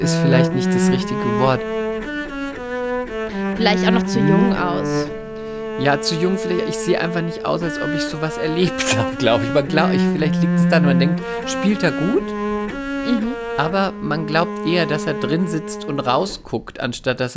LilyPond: \new Staff \with { instrumentName = "cello" } { \time 4/4 \tempo 4 = 118 e4 fis4 gis4 a4 | d'8 cis'8 b4 a8 g8 fis4 | g4 d4 a2~ | a2. d'4 |
ais4 c'4 cis'4 fis4 | f2 ais8 c'8 cis'4 | gis4 cis'4 ais4 gis4~ | gis1 | }